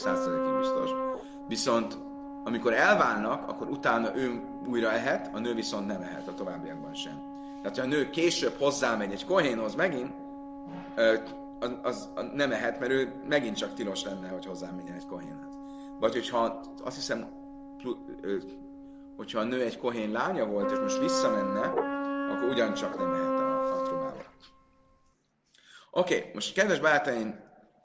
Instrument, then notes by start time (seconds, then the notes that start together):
trombone
0.00 C4
1.20 C#4
20.59 C4
21.78 C#4
22.95 C4